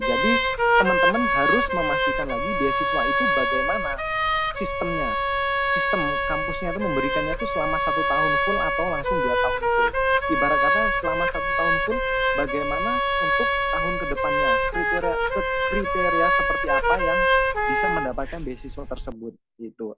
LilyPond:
\new Staff \with { instrumentName = "oboe" } { \time 4/4 \tempo 4 = 106 c''4 ais'8 c''8 cis''4 c''4 | cis''2. dis''4 | cis''1 | c''4 cis''2. |
b'4 ais'8 c''8 cis''4. c''8 | cis''4 c''4 cis''2~ | cis''4 c''4 gis'8 ais'8 c''4 | cis''4. c''16 ais'16 c''4 gis'4 | }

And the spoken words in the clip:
Jadi teman-teman harus memastikan lagi beasiswa itu bagaimana sistemnya. Sistem kampusnya itu memberikannya itu selama satu tahun full atau langsung dua tahun full. Ibarat kata selama satu tahun full, bagaimana untuk tahun ke depannya kriteria kriteria seperti apa yang bisa mendapatkan beasiswa tersebut itu.